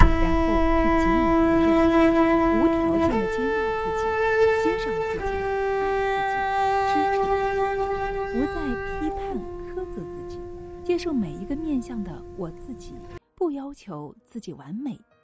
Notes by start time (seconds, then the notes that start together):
0.00 E4
3.11 A4
5.19 G4
9.32 F4